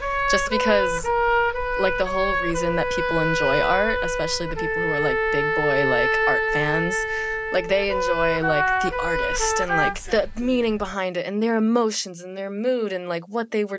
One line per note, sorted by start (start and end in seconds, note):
0.00 0.50 C#5
0.50 1.01 B4
1.03 1.53 A#4
1.53 2.04 B4
2.04 2.53 C#5
2.53 4.55 B4
4.55 7.86 A4
7.89 8.39 B4
8.41 8.91 F#4
8.91 9.39 B4
9.39 9.64 A4
9.68 9.94 G4